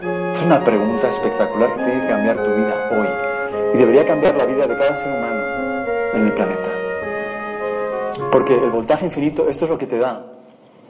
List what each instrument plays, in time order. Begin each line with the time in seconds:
0.00 tuba F3, trombone G#4, horn C#5, trumpet G#5
0.58 tuba F#3, trumpet A#5
0.88 tuba G#3, trombone F#4
1.19 tuba A#3
1.49 trombone F4
1.75 tuba C4, trombone D#4, horn D#5, trumpet G#5
2.34 tuba G#3, trombone G#4, horn C5, trumpet F#5
2.91 tuba C#4, horn C#5, trumpet F5
3.51 tuba G#3, horn C5, trumpet D#5
4.67 tuba C#4, horn C#5, trumpet F5
5.56 tuba C4
5.83 tuba A#3, trombone A#4
6.13 tuba G#3
6.41 tuba F#3, trumpet D#5
7.01 tuba G#3, trombone G#4
7.58 horn C5
7.91 trombone F#4
8.15 tuba C#3, trombone F4, horn G#4, trumpet C#5